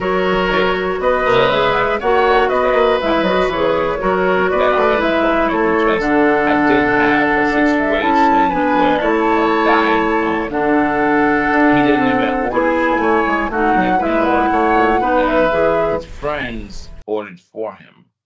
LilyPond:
<<
  \new Staff \with { instrumentName = "flute" } { \time 4/4 \tempo 4 = 120 cis''2 dis''4 e''4 | fis''4 dis''4 e''8 dis''8 cis''4~ | cis''4 d''4 e''4 cis''4 | fis''2.~ fis''8 e''8 |
a''4 gis''4 a''2~ | a''4 fis''2.~ | fis''4 gis''2 fis''4 | e''8 fis''2 e''4. | }
  \new Staff \with { instrumentName = "oboe" } { \time 4/4 ais'2 b'2 | cis''4 b'2. | ais'4 b'2 a'4~ | a'1~ |
a'4 b'4 cis''2~ | cis''4 a'2.~ | a'4 gis'4 cis''4 fis'4 | b'4 cis''4 b'2 | }
  \new Staff \with { instrumentName = "clarinet" } { \time 4/4 fis'2. gis'4 | fis'2 e'8 fis'8 gis'4 | fis'2 e'2 | d'1 |
e'4 d'4 e'2~ | e'4 d'2.~ | d'4 e'2 dis'4 | e'2 dis'4 gis'4 | }
  \new Staff \with { instrumentName = "bassoon" } { \time 4/4 fis2 b8 ais8 gis4 | ais4 b8 ais8 gis8 fis8 e4 | fis4 b8 a8 gis4 a4 | d2. d'4 |
cis'4 b4 a2~ | a4 d2 d'4 | c'4 b4 a8 gis8 a8 fis8 | gis4 a4 b4 e4 | }
>>